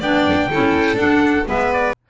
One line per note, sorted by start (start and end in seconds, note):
0.00 0.49 B3
0.00 0.49 D4
0.00 0.48 D5
0.00 0.97 G5
0.50 0.94 C#4
0.50 0.96 E4
0.50 1.46 A4
0.94 1.42 D4
0.94 1.44 D4
0.94 1.45 F#5
1.45 1.93 G#3
1.45 1.93 B3
1.45 1.93 B4
1.45 1.72 E5
1.72 1.93 D5